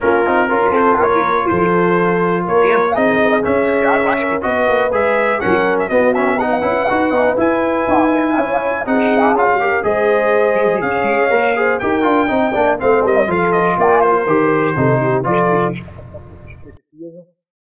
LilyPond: <<
  \new Staff \with { instrumentName = "trumpet" } { \time 4/4 \tempo 4 = 122 ais'4. c''8 cis''4 c''4~ | c''4 cis''4 dis''4 e''4~ | e''4 dis''4 e''4 fis''8. e''16 | dis''8 e''8 fis''2 gis''4~ |
gis''2 fis''4 f''4 | dis''2 f''2 | g''2 f''8 dis''8 f''8 dis''8 | d''8 c''2~ c''8 d''4 | }
  \new Staff \with { instrumentName = "horn" } { \time 4/4 f'4 ais'8 a'8 ais'4 a'4~ | a'4 ais'4 gis'2~ | gis'8 ais'8 b'2 ais'4 | fis'4 b'2.~ |
b'4 cis''4 gis'4. ais'8 | c''2 cis''4. c''8 | ais'4 dis''8 d''8 c''8 ais'8 a'4 | ais'2 a'8 g'8 a'4 | }
  \new Staff \with { instrumentName = "trombone" } { \time 4/4 cis'8 dis'8 f'2.~ | f'2 dis'4 cis'4~ | cis'4 fis'4 gis'4 cis'4 | b8 cis'8 dis'8 e'8 fis'8 dis'8 e'4~ |
e'2 dis'4 f'8 g'8 | gis'2. ais'8 gis'8 | g'8 f'8 dis'8 d'8 c'4 f'4~ | f'4 g'4 dis'4 f'4 | }
  \new Staff \with { instrumentName = "tuba" } { \time 4/4 ais8 c'8 cis'8 c'8 ais4 f4~ | f4 ais4 c'4 cis'4~ | cis'4 b8 ais8 gis4 fis4 | b4. cis'8 dis'8 b8 e'4 |
dis'4 cis'4 c'4 cis'4 | gis2 cis'4 ais4 | dis'8 d'8 c'8 ais8 a8 g8 f4 | ais4 dis4 c4 f4 | }
>>